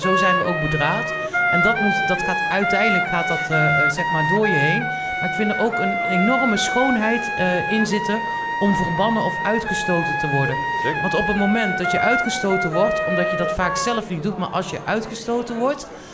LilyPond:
\new Staff \with { instrumentName = "trumpet" } { \time 4/4 \tempo 4 = 137 cis''4 dis''2 f''4 | g''4 gis''4 f''4 fis''4 | f''4 ais''4 gis''4 fis''4~ | fis''4 f''2 fis''4 |
gis''2 ais''2~ | ais''2 gis''2 | ais''4 gis''4 fis''4 f''4 | fis''8 f''8 dis''2 cis''4 | }